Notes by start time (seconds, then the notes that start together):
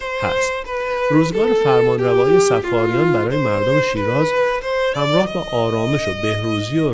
0.00 C5
0.65 B4
1.32 A4
1.98 G4
2.63 F4
3.30 C5
3.95 B4
4.61 C5
4.94 D5
5.26 D#5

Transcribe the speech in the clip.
هست. روزگار فرمانروایی سفاریان برای مردم شیراز همراه با آرامش و بهروزی و